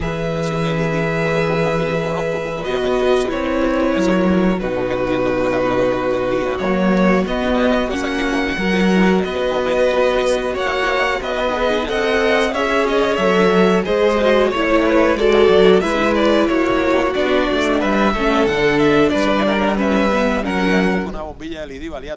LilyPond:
<<
  \new Staff \with { instrumentName = "violin" } { \time 4/4 \tempo 4 = 91 e''1 | dis''4 cis''2 b'4~ | b'2 cis''4 dis''4 | fis''2 dis''2 |
fis''4 dis''4 fis''4 e''8 dis''8 | e''4 dis''4 cis''4 d''4 | e''8 d''8 cis''4 d''4 e''4 | fis''8 e''8 d''4 e''4 fis''4 | }
  \new Staff \with { instrumentName = "violin" } { \time 4/4 b'1~ | b'2 ais'4 fis'4~ | fis'1~ | fis'4 ais'4 b'2 |
cis''4 b'4 dis''4 cis''4~ | cis''4 c''4 cis''8 b'8 a'4 | b'4 fis'2 b'8 a'8~ | a'4 b'8 ais'8 b'4 ais'4 | }
  \new Staff \with { instrumentName = "viola" } { \time 4/4 gis'1 | fis'4 e'2 dis'4~ | dis'2 ais4 b4 | cis'4 fis'2.~ |
fis'4. gis'8 a'4 gis'4 | a'4 gis'8 fis'8 e'4 fis'4 | e'2 d'4. cis'8 | d'2 cis'8 b8 cis'4 | }
  \new Staff \with { instrumentName = "cello" } { \time 4/4 e1 | b4 c'4 fis4 b,4~ | b,2 fis4 b4 | ais4 fis4 b2 |
ais4 b4 c'4 cis'4 | fis4 gis4 a4 gis8 fis8 | gis4 ais4 b8 a8 g8 a8 | d4 g2 fis4 | }
>>